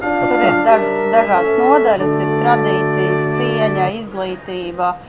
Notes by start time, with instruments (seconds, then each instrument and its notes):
0.00 trombone D4, tuba D4, horn F4, trumpet F5
0.65 tuba G3, horn A#4, trumpet E5
1.29 tuba A3, trombone C#4, horn A4
1.97 tuba D3, trombone A3, horn F#4, trumpet D5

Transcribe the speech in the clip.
Pat Tur tā. ir dažas dažādas nodaļas, ir tradīcijas, cieņa, izglītība.